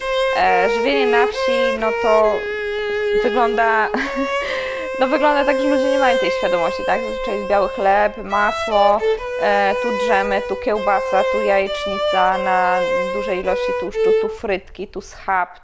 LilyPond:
\new Staff \with { instrumentName = "violin" } { \time 4/4 \tempo 4 = 134 c''4 ais'4 gis'4 c''4 | ais'4 gis'2.~ | gis'4 cis''4 c''2~ | c''1~ |
c''2~ c''8 e''4 d''8 | a'8 b'2.~ b'8 | c''2 d''4. c''8~ | c''2 b'4 a'4 | }